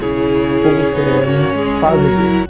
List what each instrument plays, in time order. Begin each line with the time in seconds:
0.00 cello C#3, viola E4, violin G#4 C#5
0.62 cello C#4
0.92 cello B3, viola D#4
1.23 cello A#3, viola C#4, violin F#4
1.53 cello G#3, violin G#4
1.87 cello F#3, viola F#4, violin A#4
2.16 viola E4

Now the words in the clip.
Ou você é um fazedor,